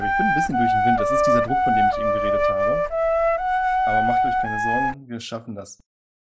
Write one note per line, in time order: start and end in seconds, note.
0.00 0.48 G5
0.51 0.97 F#5
0.97 1.45 D5
1.47 1.92 F#5
1.92 2.88 D5
2.89 3.37 E5
3.37 4.43 F#5
4.43 4.91 G#5